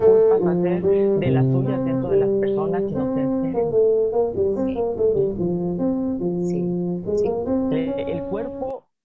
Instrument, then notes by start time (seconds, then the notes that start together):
tuba
0.00 A3
0.39 F3
0.82 G3
1.24 C3
1.65 C4
2.09 G3
2.94 C4
3.53 A#3
3.71 A3
4.12 A#3
4.35 G3
4.56 C4
4.75 A#3
4.97 A3
5.14 G3
5.38 F3
5.78 C4
6.19 F3
7.06 G#3
7.24 A#3
7.45 C4
7.85 C#4